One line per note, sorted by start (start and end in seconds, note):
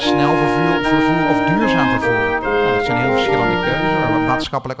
0.00 0.82 D4
0.00 0.80 F4
0.00 1.62 A#4
0.00 0.81 G#5
0.80 2.82 D#4
0.80 1.22 D#4
0.80 1.59 G5
1.22 1.61 D4
1.59 2.01 C4
1.59 2.00 C5
1.59 2.00 G#5
2.00 2.42 A#3
2.00 2.41 G4
2.00 2.41 G5
2.41 2.85 G#3
2.41 2.82 C5
2.41 3.62 F5
2.84 3.02 A#3
2.84 3.04 D4
2.84 4.44 A#4
3.02 3.22 G#3
3.02 3.24 C4
3.24 3.43 G3
3.24 3.65 D4
3.43 3.63 F3
3.62 4.05 D#3
3.62 4.44 D#4
3.62 4.43 G5
4.05 4.44 D#4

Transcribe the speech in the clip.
snel vervoer, of duurzaam vervoer? Nou, dat zijn heel verschillende keuzes waar we maatschappelijk